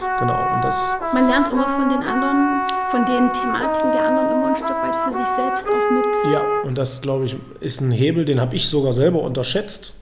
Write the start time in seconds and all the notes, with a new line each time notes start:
0.00 F#4
1.00 E4
1.54 C#4
2.06 F#4
3.61 D#4
4.60 E4
5.13 F#4
5.65 G#4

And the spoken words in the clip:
Genau. Und das, Man lernt immer von den anderen, von den Thematiken der anderen immer ein Stück weit für sich selbst auch mit. ja, und das, glaube ich, ist ein Hebel, den habe ich sogar selber unterschätzt.